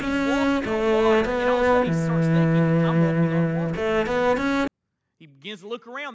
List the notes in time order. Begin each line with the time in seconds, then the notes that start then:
0.00 C#4
0.65 A3
1.25 B3
1.86 E3
3.76 A3
4.06 B3
4.37 C#4